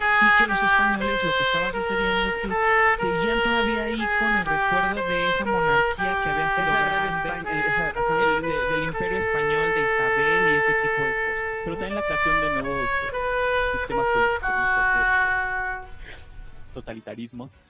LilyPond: \new Staff \with { instrumentName = "oboe" } { \time 4/4 \tempo 4 = 121 gis'4 g'4 c''4. ais'8~ | ais'4 a'4 ais'2 | gis'4 g'4 c''4 ais'4 | g'2. gis'4 |
ais'4 b'4 a'2~ | a'1 | d''4. cis''4 b'4. | ais'4 fis'2. | }